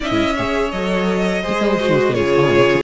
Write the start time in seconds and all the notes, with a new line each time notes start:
0.00 C#4 E4 D#5 E5
0.35 G#4 C#5
0.71 F#3 A4 D#5
1.42 G#3 G#4 C5
1.79 F#4
2.13 C#3 F4 G#4 C#5